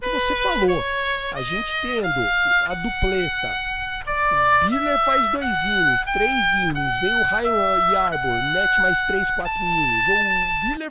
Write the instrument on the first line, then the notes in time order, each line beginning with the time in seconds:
oboe
0.02 B4
0.67 C#5
1.35 D#5
2.02 F5
2.69 F#5
4.06 D5
4.70 E5
5.40 F#5
6.06 G5
6.74 F#5
7.44 E5
8.11 F#5
9.44 A5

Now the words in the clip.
que você falou. A gente tendo a dupleta, o Birler faz dois innings, três innings, veio o Ryan Yarbor, mete mais três, quatro innings. Ou o Birler